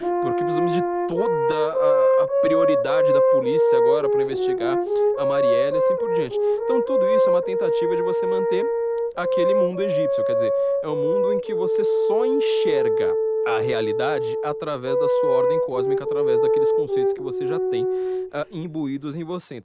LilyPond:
\new Staff \with { instrumentName = "horn" } { \time 4/4 \tempo 4 = 105 f'2 ais'4 c''4 | cis''4 c''4 ais'4 gis'8 fis'8 | f'8 gis'8 cis''4 c''8 ais'8 gis'8 ais'8 | c''4 ais'2. |
c''4 cis''2 b'4 | a'1~ | a'2 b'4. g'8 | a'4. g'8 fis'2 | }